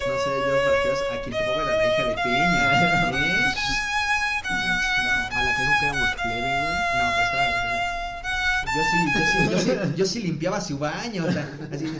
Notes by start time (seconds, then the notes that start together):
0.00 C#5
1.31 D#5
2.16 F5
3.12 F#5
3.55 G#5
4.43 F#5
5.30 G#5
5.93 F#5
6.17 F5
8.22 F#5
8.66 A5
9.06 G#5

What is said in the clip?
No sé, yo para que veas, a quien topaba era la hija de Peña, ¿eh? No. A la que dijo que éramos plebe, güey. No, pero estaba, o sea, yo sí, yo sí, yo sí, yo sí limpiaba su baño, o sea, así, ¿de